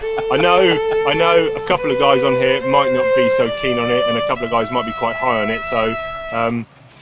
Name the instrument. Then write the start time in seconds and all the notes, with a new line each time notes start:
violin
0.01 A4
1.76 B4
2.60 C5
3.45 D5
4.35 E5